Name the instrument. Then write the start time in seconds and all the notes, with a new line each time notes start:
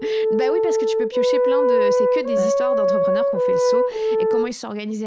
horn
0.00 A4
1.12 B4
2.24 C#5
3.34 B4
3.92 A4